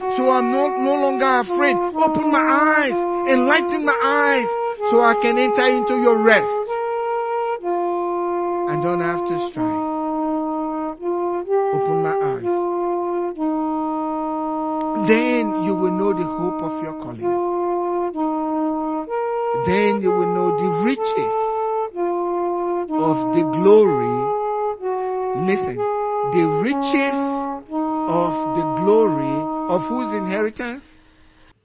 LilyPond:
\new Staff \with { instrumentName = "saxophone" } { \time 4/4 \tempo 4 = 63 fis'4. f'8 dis'4 f'4 | ais'4 gis'2 ais'4 | f'2 dis'4. f'8 | g'4 f'4 dis'2~ |
dis'2 f'4 dis'4 | ais'4 gis'4 a'4 f'4 | dis'4 gis'4 fis'4 gis'4 | cis'4 dis'2. | }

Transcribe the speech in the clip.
so I'm no, no longer afraid. Open my eyes. Enlighten my eyes so I can enter into your rest. And don't have to strive. Open my eyes. Then you will know the hope of your calling. Then you will know the riches of the glory, listen, the riches of the glory of whose inheritance?